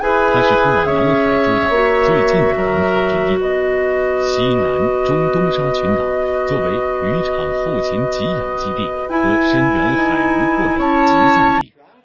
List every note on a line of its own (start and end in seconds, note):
0.00 0.85 E4
0.00 1.70 G#4
0.00 0.86 B4
0.00 0.84 G#5
0.84 1.68 C#4
0.84 2.55 C#5
0.84 3.38 E5
1.68 2.53 A#3
1.68 9.10 F#4
2.56 3.40 F#3
2.56 3.39 A#4
3.39 9.08 B3
3.39 10.78 B4
3.39 9.09 D#5
9.08 9.92 E4
9.08 11.61 E4
9.08 10.78 G#5
9.95 10.78 D#4
10.78 11.61 C#4
10.78 11.61 C#5
10.78 11.61 A5